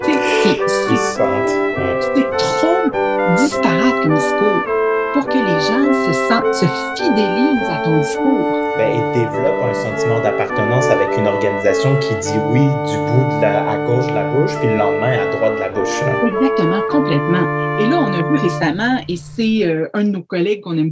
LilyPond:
<<
  \new Staff \with { instrumentName = "trumpet" } { \time 4/4 \tempo 4 = 103 b'4 d''4 e''2 | fis''4 g''8 f''8 e''4 d''4 | c''4 d''4 e''4 fis''4 | g''2 fis''2 |
e''2 d''4 e''4~ | e''4 fis''2.~ | fis''4 e''2 d''4 | cis''4 d''2. | }
  \new Staff \with { instrumentName = "horn" } { \time 4/4 fis'4 b'8 a'8 g'4 c''4~ | c''4 b'4 g'2 | a'4 g'2 a'4 | g'4 a'2. |
b'4 a'8 g'8 fis'4 b'4 | a'1~ | a'2. f'8 g'8 | a'1 | }
  \new Staff \with { instrumentName = "trombone" } { \time 4/4 d'4 g'8 fis'8 e'4 g'4 | a'4 d'4 c'4 d'4 | e'4 d'4 c'2 | d'4 a4 d'2~ |
d'4 cis'4 d'2 | cis'4 d'2.~ | d'2 cis'4 d'4 | e'4 f'2. | }
  \new Staff \with { instrumentName = "tuba" } { \time 4/4 b8 a8 g4 c'8 d'8 c'8 b8 | a4 g4 c'4 b4 | a4 b4 c'4 a4 | b4 cis'4 d'4 d4 |
g4 a4 b8 a8 g4 | a4 d2.~ | d4 a2 ais4 | a4 d2. | }
>>